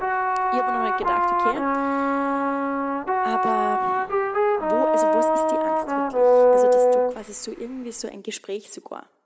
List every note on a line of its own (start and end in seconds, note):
0.00 1.02 F#4
1.04 1.54 F4
1.55 3.06 C#4
3.06 4.08 F#4
4.09 4.34 G4
4.34 4.59 G#4
4.60 5.86 D#4
5.86 6.11 C#4
6.11 7.13 B3